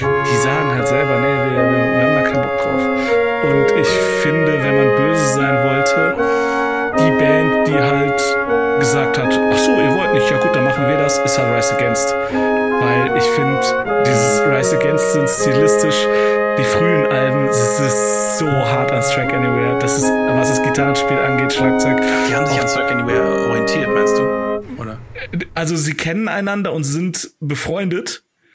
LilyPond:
<<
  \new Staff \with { instrumentName = "trumpet" } { \time 4/4 \tempo 4 = 78 cis''4 f''4 dis''4 f''4~ | f''4 dis''2 f''4 | fis''4 dis''4 f''4 fis''4 | gis''2 f''2 |
gis''4 fis''4 f''4 dis''4~ | dis''1 | f''4. fis''8 gis''4 f''4 | fis''4 f''4 dis''2 | }
  \new Staff \with { instrumentName = "horn" } { \time 4/4 gis'4 cis''4 dis''4 cis''4~ | cis''2 c''4 cis''4 | ais'4 gis'2 ais'4 | gis'4 c''4 cis''2 |
gis'4 ais'8 c''8 cis''2 | c''1 | cis''4 gis'2.~ | gis'2 ais'4 gis'4 | }
  \new Staff \with { instrumentName = "trombone" } { \time 4/4 f'4 gis'2. | ais'2 gis'2 | cis'4 dis'4 cis'2 | dis'4 gis'2. |
dis'8 f'8 fis'4 gis'4 ais'4 | gis'1~ | gis'4 cis'4 dis'4 cis'4 | dis'4 cis'2 c'4 | }
  \new Staff \with { instrumentName = "tuba" } { \time 4/4 cis4 cis'4 c'4 cis'8 c'8 | ais8 gis8 fis4 gis4 cis'4 | ais4 c'4 cis'4 ais4 | c'4 gis4 cis'2 |
c'4 ais4 gis4 fis4 | gis1 | cis4 cis'4 c'4 cis'4 | c'4 cis'4 g4 gis4 | }
>>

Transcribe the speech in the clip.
Die sagen halt selber, nee, wir, wir, wir haben da keinen Bock drauf. Und ich finde, wenn man böse sein wollte, die Band, die halt gesagt hat, ach so, ihr wollt nicht, ja gut, dann machen wir das, ist halt Rise Against. Weil ich finde, dieses mhm. Rise Against sind stilistisch die frühen Alben, das ist so hart an Strike Anywhere. Das ist, was das Gitarrenspiel angeht, Schlagzeug. Ach, die haben sich auch, an Strike Anywhere orientiert, meinst du? Oder? Also sie kennen einander und sind befreundet.